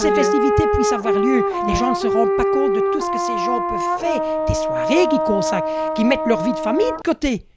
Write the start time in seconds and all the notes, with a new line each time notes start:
0.00 G#4
1.04 G4
1.52 F4
2.00 G4
3.00 F4
4.00 D#4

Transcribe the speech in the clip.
ces lieu. festivités puissent avoir lieu. Les gens ne se rendent pas compte de tout ce que ces gens peuvent faire, des soirées qu'ils consacrent, qui mettent leur vie de famille de côté